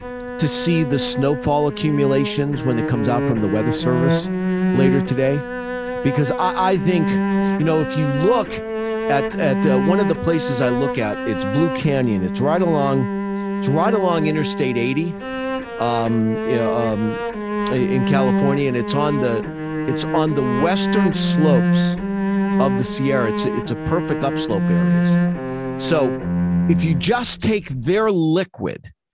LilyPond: \new Staff \with { instrumentName = "cello" } { \time 4/4 \tempo 4 = 71 b2 gis4 dis8 cis8 | dis8 e8 fis4 b2 | g4 c'4 a4 g4 | b4 c'4 g2~ |
g2 c'8 ais8 a4 | ais8 gis8 g4 gis4 dis4 | gis8 g8 f4 g4 gis4 | dis4 f4 c4 f,4 | }